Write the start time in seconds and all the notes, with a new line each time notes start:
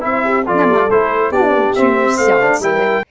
0.00 C4 E4 C5 E5
0.24 G4
0.45 F3 F4 A4 D5
0.68 G3
0.90 A3 E4 C5
1.30 B3 D4 G4 D5
1.74 C4 E5
2.16 A3 C5 F5
2.40 D4
2.59 G3 E4 A#4 G5